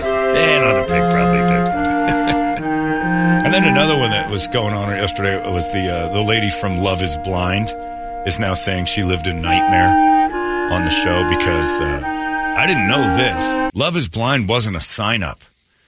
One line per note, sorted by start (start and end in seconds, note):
0.00 0.86 C4
0.00 0.85 G4
0.00 1.71 C5
0.00 0.86 E5
0.85 1.72 F3
0.85 1.71 G#4
0.85 2.60 F5
1.71 2.57 A#3
1.71 2.57 D4
1.71 13.70 A#4
2.57 3.00 D#3
2.57 4.29 D#4
2.57 4.30 G5
3.02 3.42 F3
3.42 3.85 G3
3.88 4.31 D#3
4.29 9.43 A#3
4.29 9.42 D4
4.29 9.44 F5
9.42 10.28 D#4
9.42 10.29 D#4
9.42 10.28 G5
10.28 12.01 D4
10.28 10.72 F4
10.28 11.99 G#5
10.72 11.12 D#4
11.12 11.98 F4
12.00 12.84 D#4
12.00 12.86 D#4
12.00 13.70 G5
12.84 13.29 A#3
12.84 13.27 C#4
13.29 13.70 C4
13.29 13.70 D#4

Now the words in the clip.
yeah, another pig probably did that. And then another one that was going on yesterday was the uh, the lady from Love Is Blind is now saying she lived a nightmare on the show because uh, I didn't know this. Love Is Blind wasn't a sign up.